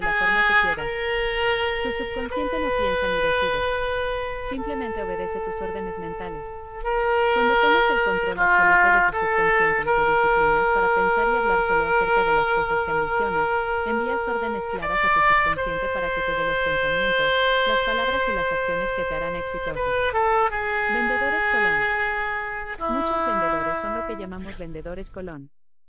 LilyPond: \new Staff \with { instrumentName = "oboe" } { \time 4/4 \tempo 4 = 79 gis'4 ais'2 b'4~ | b'2 a'2~ | a'4 ais'2 f'4 | a'4 ais'2.~ |
ais'2.~ ais'8 d''8~ | d''8 c''2.~ c''8~ | c''2 b'8 a'8 gis'4~ | gis'2 e'2 | }